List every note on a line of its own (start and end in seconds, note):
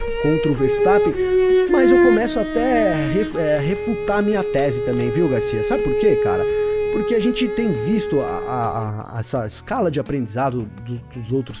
0.00 0.55 A#4
0.57 1.13 G#4
1.13 1.68 F#4
1.68 2.20 F4
2.20 3.31 D#4
3.33 8.88 G#4